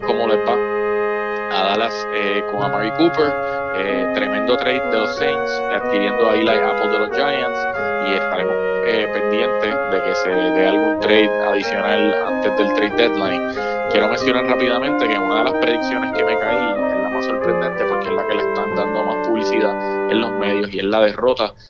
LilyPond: <<
  \new Staff \with { instrumentName = "trumpet" } { \time 4/4 \tempo 4 = 93 dis''1 | f''2 dis''4 f''4 | fis''4 dis''4 f''4 fis''4 | f''4 dis''2 f''4 |
g''4 gis''4 g''4 gis''4 | g''4 f''4 dis''4 f''4 | g''4 f''4 dis''4 d''4 | c''2 b'2 | }
  \new Staff \with { instrumentName = "horn" } { \time 4/4 c''1 | cis''2 dis''4 cis''4~ | cis''4 b'2 cis''4~ | cis''2 c''4 cis''8 c''8 |
ais'4 c''4 cis''4 c''4 | ais'8 dis''8 c''2~ c''8 ais'8~ | ais'8 dis''8 c''8 d''4 c''4 b'8 | a'2 g'2 | }
  \new Staff \with { instrumentName = "trombone" } { \time 4/4 gis'1~ | gis'1 | fis'2 gis'4 fis'4 | gis'4 ais'4 gis'2 |
dis'2 ais'4 dis'8 f'8 | g'4 gis'4 g'4 f'4 | dis'4. d'8 dis'8 g'8 gis'8 g'16 f'16 | e'4 d'2. | }
  \new Staff \with { instrumentName = "tuba" } { \time 4/4 gis1 | cis4 cis'4 c'4 cis'8 b8 | ais4 b8 ais8 gis4 ais4 | gis4 fis4 gis4 cis'4 |
dis'4 gis4 ais4 c'8 d'8 | dis'8 c'8 gis8 ais8 c'4 d'4 | dis'8 c'8 a8 b8 c'4 f8 g8 | a8 g8 fis4 g2 | }
>>